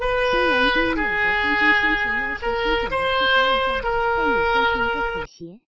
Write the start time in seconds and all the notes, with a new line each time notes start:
0.00 B4
0.96 G#4
2.42 A#4
2.90 C5
3.83 A#4